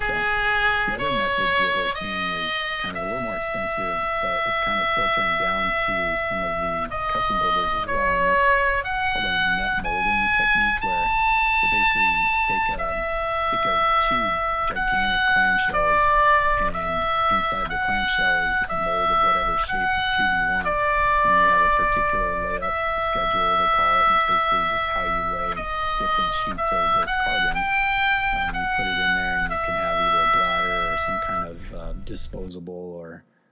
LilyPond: \new Staff \with { instrumentName = "oboe" } { \time 4/4 \tempo 4 = 61 gis'4 cis''4 dis''4 e''4~ | e''2. dis''4 | cis''4 fis''4 gis''4 a''4~ | a''4 e''2 fis''4 |
d''4 e''4 fis''4 e''4 | fis''4 d''2 e''4~ | e''2 dis''4 e''8 fis''8 | g''4 fis''4 e''2 | }